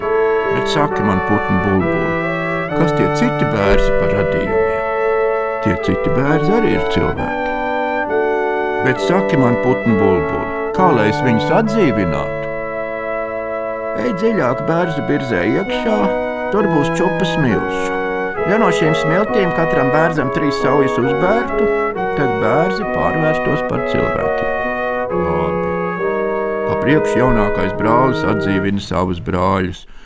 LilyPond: <<
  \new Staff \with { instrumentName = "trumpet" } { \time 4/4 \tempo 4 = 67 cis''4 d''4 e''4 fis''4 | e''2. fis''4 | g''4 fis''4 e''2 | fis''4 e''2.~ |
e''8 fis''2 gis''4 fis''8~ | fis''8 e''4 dis''4 cis''4 fis''8 | e''8 fis''4 dis''4 e''8 dis''4 | cis''2 b'4 ais'4 | }
  \new Staff \with { instrumentName = "horn" } { \time 4/4 a'2 b'8 cis''8 d''4~ | d''4 cis''4. b'8 a'4 | b'4 fis'4 b'4 a'4~ | a'8 b'8 cis''2.~ |
cis''4. b'2 ais'8~ | ais'8 b'8 cis''8 b'4 gis'4 fis'8 | gis'8 ais'4 b'4 cis''4 b'8~ | b'4 ais'4. gis'4 g'8 | }
  \new Staff \with { instrumentName = "trombone" } { \time 4/4 e'4 fis'4 g'4 a'4 | b'4 a'4. g'8 fis'8 e'8 | d'2. cis'4 | d'4 e'2.~ |
e'4. dis'4 e'8 dis'8 cis'8~ | cis'8 gis'4 fis'4 e'8 dis'8 cis'8~ | cis'8 fis'2 gis'8 fis'4 | gis'4 dis'2. | }
  \new Staff \with { instrumentName = "tuba" } { \time 4/4 a8 g8 fis4 e4 d4 | g4 a2 d'8 cis'8 | b4 a4 g4 a4 | d4 a2.~ |
a4. b4 e4 fis8~ | fis8 gis8 ais8 b4 cis'8 b8 ais8 | gis8 fis4 b4. ais8 b8 | f4 g4 gis4 dis4 | }
>>